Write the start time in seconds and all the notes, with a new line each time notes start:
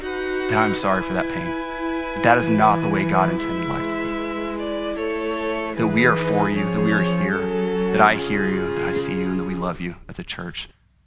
0.00 D#4 F#4 B4 F#5
0.80 E4 G#5
2.41 E3
3.37 G#3 E5
4.59 D5
4.93 A3 A4 C#5
5.75 E3 G#4 B4
6.12 D#4
6.52 F3 C#4 C#5
7.31 F#3 A4
7.72 F#4
8.11 C#3 F4 G#4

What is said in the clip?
that I'm sorry for that pain. That that is not the way God intended life to be. That we are for you, that we are here, that I hear you, that I see you, and that we love you as a church.